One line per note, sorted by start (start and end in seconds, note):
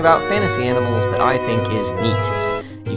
0.00 0.65 A#3
0.00 1.96 F#4
0.00 0.66 C#5
0.00 0.67 F#5
0.66 1.95 B3
0.66 2.61 B4
0.66 1.96 D#5
1.95 2.28 A#3
1.95 2.61 G#4
1.95 2.61 E5
2.29 2.61 G#3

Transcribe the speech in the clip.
about fantasy animals that I think is neat. You